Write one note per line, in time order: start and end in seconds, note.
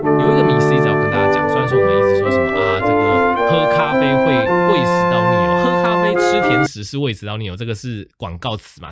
0.00 1.11 D3
0.00 1.12 A3
0.00 1.12 F#4
0.00 2.24 D5
1.11 1.66 B3
1.11 1.70 D4
1.11 1.40 G4
1.41 1.68 A4
1.69 2.25 G3
1.69 2.80 G4
1.69 2.22 B4
2.22 2.51 C4
2.22 2.50 C5
2.22 2.79 E5
2.51 2.79 C#4
2.51 2.80 A#4
2.79 3.09 D4
2.79 3.91 F4
2.79 3.36 A4
2.79 3.34 F5
3.10 3.36 C4
3.35 3.90 A#3
3.35 3.90 D5
3.35 4.45 G5
3.90 4.46 C4
3.90 4.46 E4
3.90 6.66 C5
4.45 6.12 F3
4.45 6.14 F4
4.45 6.11 A5
6.12 6.40 F4
6.12 6.41 G#4
6.12 6.66 F5
6.41 6.66 D#4
6.41 6.66 G4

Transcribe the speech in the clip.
有一个迷思一直要跟大家讲，虽然说我们一直说什么啊，这个喝咖啡会胃食道逆流，喝咖啡吃甜食是胃食道逆流，这个是广告词嘛？